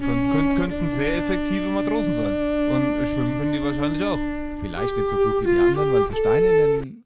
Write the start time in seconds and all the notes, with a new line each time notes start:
0.00 C#4
0.69 D4
4.76 G4
5.45 F4
5.75 G4
6.12 A4